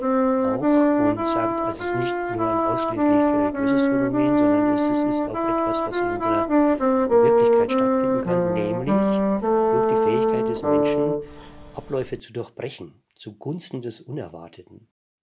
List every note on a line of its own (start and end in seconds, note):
0.00 0.59 C4
0.60 1.16 D4
1.16 1.74 E4
1.79 2.37 F4
2.37 2.95 E4
2.95 3.52 D4
3.52 4.11 C#4
4.11 5.29 D4
5.33 5.91 E4
5.91 6.19 F4
6.19 6.48 E4
6.48 6.77 D4
6.79 7.08 C4
7.08 7.67 A#3
7.67 8.24 C4
8.24 8.83 F3
8.86 9.41 G3
9.41 10.59 A3
10.61 11.20 D3